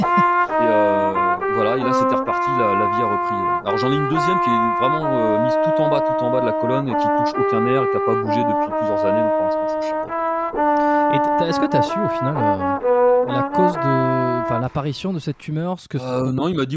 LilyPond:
\new Staff \with { instrumentName = "trombone" } { \time 4/4 \tempo 4 = 131 f'4 dis'4. f'8 g'4 | c'4 f'2. | g'4 f'2 dis'4~ | dis'2. d'4 |
g'2 d'4 dis'4~ | dis'2 e'4 d'4~ | d'4 cis'8 d'8 e'4 d'8 cis'8 | b4 cis'8 d'8 e'2 | }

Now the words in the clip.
et euh, voilà, et là, c'était reparti, la, la, vie a repris. Euh. Alors j'en ai une deuxième qui est vraiment mise tout en bas, tout en bas de la colonne, et qui touche aucun nerf, et qui a pas bougé depuis plusieurs années. Donc pour l'instant, je touche à rien, quoi. Et est-ce que tu as su au final la cause de, enfin l'apparition de cette tumeur, ce que euh, non, il m'a dit